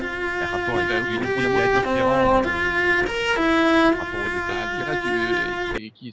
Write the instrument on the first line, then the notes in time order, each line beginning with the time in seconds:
cello
0.00 F4
1.23 G4
1.84 C4
2.44 F4
3.06 A#4
3.36 E4
3.93 F4